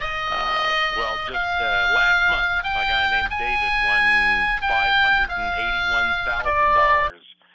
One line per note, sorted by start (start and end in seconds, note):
0.00 1.31 D#5
1.33 2.63 F5
2.63 3.29 G5
3.30 4.61 G#5
4.61 5.27 G5
5.28 6.44 F5
6.44 7.10 D5